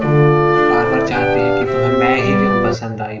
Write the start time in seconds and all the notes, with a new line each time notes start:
0.00 D3 F4 A4 D5
0.54 D4
0.81 C4 E4
1.10 B3 D4 G4 G5
1.37 F5
1.64 C4 E5
2.18 G3 B3 D5
2.51 F4